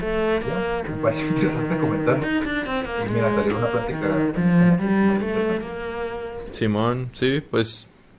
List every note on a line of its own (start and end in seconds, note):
0.00 0.41 A3
0.41 0.83 A#3
0.87 2.22 D#3
2.22 2.43 D#4
2.45 2.66 D4
2.66 2.85 C4
2.85 3.06 A#3
3.07 3.50 G#3
3.51 3.91 A#3
3.91 4.34 D#3
4.36 4.78 F3
4.78 5.20 G3
5.20 5.61 A3
5.61 6.46 A#3